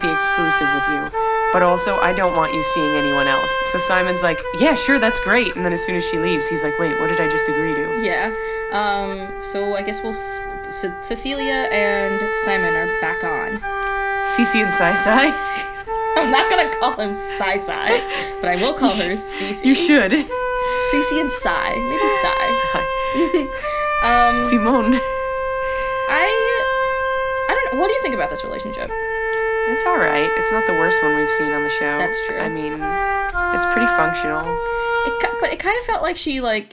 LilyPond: \new Staff \with { instrumentName = "oboe" } { \time 4/4 \tempo 4 = 54 g'4 a'8 b'8 c''2 | b'4 a'2.~ | a'16 g'2 a'4.~ a'16~ | a'16 g'2 a'4 g'8.~ |
g'2~ g'16 b'4 c''8.~ | c''4~ c''16 d''4 c''4.~ c''16~ | c''2 a'2~ | a'4. g'8 f'4 ais'4 | }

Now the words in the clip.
be exclusive with you. But also, I don't want you seeing anyone else. So Simon's like, Yeah, sure, that's great. And then as soon as she leaves, he's like, Wait, what did I just agree to? Yeah. Um, so I guess we'll. Ce- Cecilia and Simon are back on. Cece and Sai Sai? I'm not gonna call him Sai Sai, but I will call her Cece. You should. Cece and Sai. Maybe Sai. Sai. Um, Simone. I. I don't know. What do you think about this relationship? It's all right. It's not the worst one we've seen on the show. That's true. I mean, it's pretty functional. It, but it kind of felt like she like